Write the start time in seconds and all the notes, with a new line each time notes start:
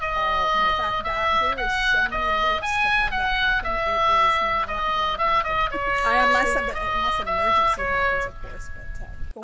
0.00 D#5
1.03 E5
1.57 F#5
2.10 D#5
2.61 G#5
3.11 F#5
3.63 E5
4.67 D#5
5.18 E5
5.44 D#5
5.71 C#5
6.73 D#5
7.25 E5
7.77 C#5